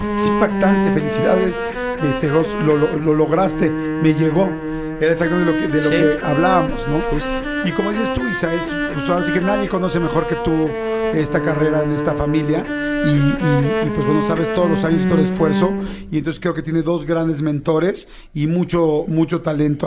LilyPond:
\new Staff \with { instrumentName = "cello" } { \time 4/4 \tempo 4 = 121 gis4 g4 a4 ais8 b8 | c'8 ais8 gis8 ais8 dis2~ | dis2~ dis8 dis'4 d'8~ | d'8 c'4 ais4 c'8 d'8 e'8 |
c'8 f'8 e'8 d'8 cis'8 d'8 c'8 ais8~ | ais4. a4 d4.~ | d4. d'4 cis'8 b8 a8 | gis4 a8 g8 fis4 g4 | }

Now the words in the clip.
Qué impactante, felicidades, este, lo, lo- lo lograste, me llegó. Era exactamente de lo que, de lo Sí. que hablábamos, ¿no? Justo. Y como dices tú, Isa, es, pues ahora sí que nadie conoce mejor que tú esta carrera en esta familia y, y- y, pues bueno, sabes todos los años y todo el esfuerzo y entonces creo que tiene dos grandes mentores y mucho, mucho talento.